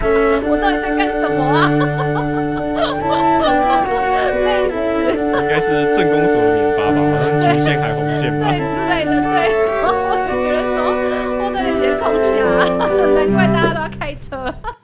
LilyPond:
<<
  \new Staff \with { instrumentName = "flute" } { \time 4/4 \tempo 4 = 140 e''4 fis''2.~ | fis''2~ fis''8. g''16 a''4 | g''4 fis''4 d''4 e''4 | fis''1~ |
fis''1 | a''4 fis''4 e''4 fis''4 | d''2. e''4~ | e''4 d''2 e''4 | }
  \new Staff \with { instrumentName = "viola" } { \time 4/4 a'1~ | a'1 | d''4 cis''4 b'4 a'4~ | a'1~ |
a'1~ | a'4. d''8 cis''2 | b'2. g'4 | a'2 g'2 | }
  \new Staff \with { instrumentName = "cello" } { \time 4/4 cis'4 d'2.~ | d'2. e'4 | d'8 e'8 fis'2 e'4 | d'1~ |
d'1 | e'4 d'8 a'4 g'8 fis'4~ | fis'2. e'8 d'8 | c'2 b4 g4 | }
  \new Staff \with { instrumentName = "tuba" } { \time 4/4 a4 d'2 d4~ | d2 d'4 cis'4 | b4 ais4 b4 cis'4 | d'1 |
d1 | cis'4 d'4 a4 ais4 | b2. c'8 b8 | a8 g8 f4 g4 c4 | }
>>